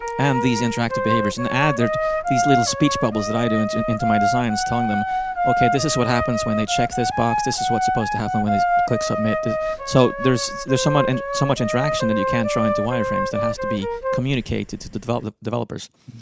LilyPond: \new Staff \with { instrumentName = "flute" } { \time 4/4 \tempo 4 = 135 ais'2 c''4 cis''4 | dis''4 f''4 cis''4 dis''4~ | dis''4 f''4 fis''2 | f''4 dis''2 f''8 fis''8 |
gis''4 fis''4 gis''8 fis''8 f''4 | dis''2 cis''2 | c''4 cis''4 dis''4 c''4 | d''4 c''4 d''8 c''8 ais'8 c''8 | }